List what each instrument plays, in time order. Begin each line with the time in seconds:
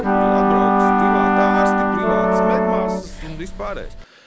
0.00 bassoon G3, clarinet B3, oboe D4, flute G4
1.99 bassoon F#3, clarinet A3, flute A4